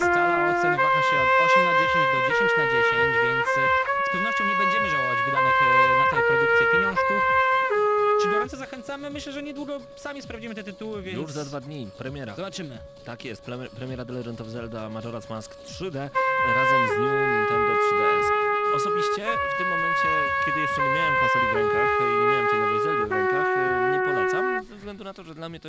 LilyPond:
\new Staff \with { instrumentName = "trumpet" } { \time 4/4 \tempo 4 = 78 f'4 c''2 ais'4~ | ais'8 c''8 cis''2 c''4 | ais'4 c''4 gis'4 cis''4~ | cis''1~ |
cis''1~ | cis''4 c''4 gis'2~ | gis'4 cis''2 c''4 | gis'2 fis'2 | }